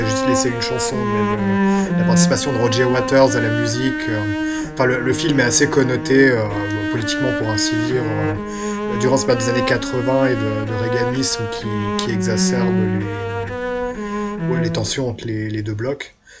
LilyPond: \new Staff \with { instrumentName = "cello" } { \time 4/4 \tempo 4 = 129 c'4 ais4 gis4 g4 | f4 c'2 d'4 | dis'2 dis2~ | dis2 dis'4 d'4 |
dis'4 dis4 gis2 | c'4 cis'2 b4 | ais4 gis4 fis2 | ais4 b4 gis4 e4 | }